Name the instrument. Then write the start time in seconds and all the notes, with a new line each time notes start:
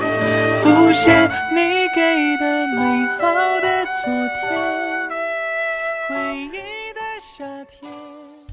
trumpet
0.00 D#5
0.66 F5
1.29 F#5
3.19 E5
3.84 F#5
5.09 E5